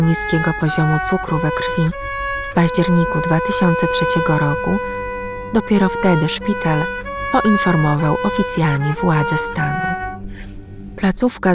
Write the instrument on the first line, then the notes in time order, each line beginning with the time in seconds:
oboe
0.00 G#4
0.65 F#4
1.26 B4
1.91 C#5
2.54 B4
5.72 A#4
6.40 B4
7.04 C#5
7.97 B4
8.61 A#4
8.79 G#4
8.95 A#4
9.56 F#4